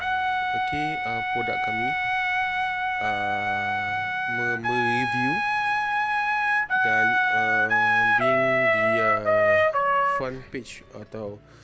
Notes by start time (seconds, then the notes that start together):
0.00 F#5
4.62 G#5
6.68 F#5
7.69 G#5
8.20 E5
9.24 D#5
9.73 C#5